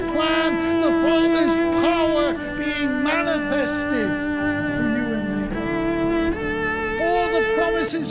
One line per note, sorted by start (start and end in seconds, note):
0.00 2.35 E4
2.35 5.50 D4
5.53 6.32 E4
6.32 7.88 A4